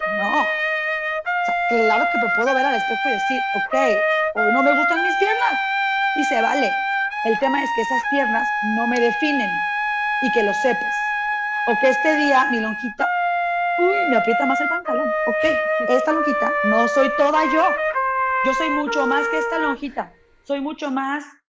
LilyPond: \new Staff \with { instrumentName = "trumpet" } { \time 4/4 \tempo 4 = 97 dis''2 f''2 | g''2 dis''4 f''4 | g''2.~ g''8 gis''8 | ais''4 gis''2.~ |
gis''1~ | gis''4 f''2. | dis''2 d''2 | c''8 d''16 dis''16 c''4. ais'4. | }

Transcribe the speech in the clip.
No. O sea, claro que me puedo ver al espejo y decir, ok, o no me gustan mis piernas y se vale. El tema es que esas piernas no me definen y que lo sepas. O que este día mi lonjita, uy, me aprieta más el pantalón. Ok, esta lonjita no soy toda yo. Yo soy mucho más que esta lonjita. Soy mucho más